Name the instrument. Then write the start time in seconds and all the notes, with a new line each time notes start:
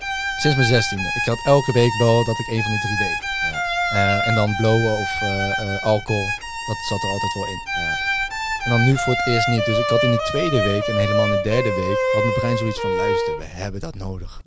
violin
0.00 G5
0.97 G#5
1.30 A#5
2.56 G#5
3.21 G5
3.53 F5
4.46 G5
6.07 G#5
6.41 A#5
7.66 G5
8.30 A5
8.60 G5
8.94 F5
9.57 D5
10.18 D#5
10.81 D5
11.49 C5
12.76 A#4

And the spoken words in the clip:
Sinds mijn zestiende. Ik had elke week wel dat ik een van die drie deed. ja, Eh, en dan blowen of eh, alcohol, dat zat er altijd wel in. ja. En dan nu voor het eerst niet. Dus ik had in die tweede week en helemaal in de derde week, had mijn brein zoiets van, luister, we hebben dat nodig.